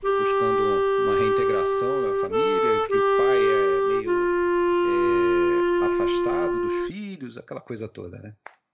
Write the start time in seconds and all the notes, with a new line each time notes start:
0.02 G4
2.30 A4
2.88 G4
4.04 F4